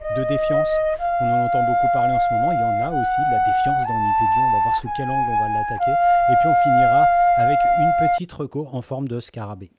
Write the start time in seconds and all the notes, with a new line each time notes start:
0.00 D#5
0.97 F5
2.89 F#5
3.84 A5
4.85 G#5
5.78 F5